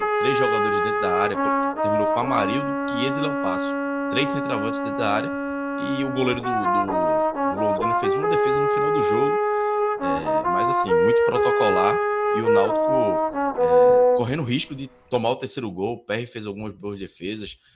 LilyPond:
\new Staff \with { instrumentName = "trombone" } { \time 4/4 \tempo 4 = 135 gis'2. cis'4 | dis'4 cis'2.~ | cis'1~ | cis'2~ cis'8 fis'8 f'8 dis'8~ |
dis'8 cis'8 dis'8 f'8 g'8 gis'4.~ | gis'2~ gis'8 cis'8 dis'8 f'8~ | f'8 ais'4 gis'2~ gis'8 | ais'8 dis'4. cis'8 b4. | }